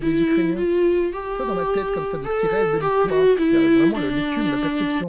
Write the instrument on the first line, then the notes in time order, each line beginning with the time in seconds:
viola
0.02 E4
0.57 F4
1.12 G4
2.25 A4
2.80 G4
3.08 F#4
3.37 E4
3.94 D4